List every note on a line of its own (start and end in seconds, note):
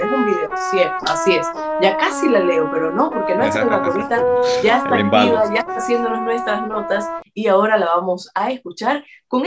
0.00 0.48 G#4
0.50 1.02 F#4
1.03 1.55 E4
1.55 2.07 D#4
2.07 3.10 C#4
3.12 3.59 D#4
3.59 4.11 C#4
4.14 4.66 B3
4.67 5.17 C#4
5.17 5.41 D#4
5.41 5.67 E4
5.67 6.70 F#4
6.75 7.22 E4